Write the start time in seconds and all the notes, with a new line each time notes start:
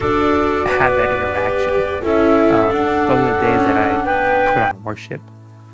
0.00 D4 F#4 A4 D5
0.66 B3 B4
1.33 G4
2.03 C#4 E4 A4 E5
2.68 D4 F#5
3.40 C#4
4.04 B3 B4 G5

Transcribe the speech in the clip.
have that interaction. Um, those are the days that I put on worship,